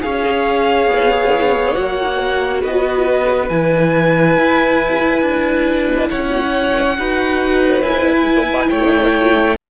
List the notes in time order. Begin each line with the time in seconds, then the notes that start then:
0.00 C#4 G#4 C#5 F5
0.86 B3
1.73 A#3 F#4 F#5
2.60 B3 B4 D#5
3.48 E3 E4 G#5
4.36 E4
5.21 D4
6.09 C#4 C#5 F#5
6.97 D#4 F#4 B4
7.81 E4 G#5
8.69 A3 C#5 G5